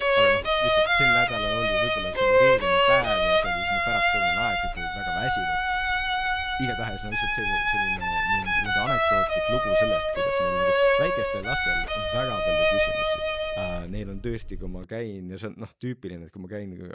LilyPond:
\new Staff \with { instrumentName = "violin" } { \time 4/4 \tempo 4 = 139 cis''4 dis''4 f''4 dis''4~ | dis''4 c''4 cis''4 dis''4 | f''2. fis''4~ | fis''1~ |
fis''8 gis''2 a''4 gis''8 | fis''8 e''4 dis''2 cis''8~ | cis''2~ cis''8 fis''4 dis''8~ | dis''1 | }